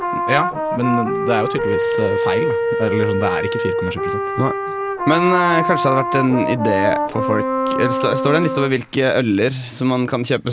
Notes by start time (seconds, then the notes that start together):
0.00 F4
0.53 D#4
0.81 F4
1.05 G4
1.57 A#4
3.96 G4
4.99 F4
6.32 D#4
6.58 D4
7.14 C4